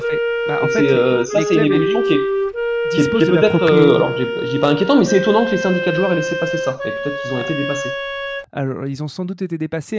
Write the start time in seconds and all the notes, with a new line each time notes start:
0.00 A#4
1.27 G#4
1.67 G4
2.53 A#4
5.05 C5
6.78 C#5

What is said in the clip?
Tout à fait. Bah, en fait, euh, ça, c'est une évolution qui est, qui est, peut-être, euh, alors j'ai pas inquiétant, mais c'est étonnant que les syndicats de joueurs aient laissé passer ça. Et peut-être qu'ils ont été dépassés. Alors, ils ont sans doute été dépassés.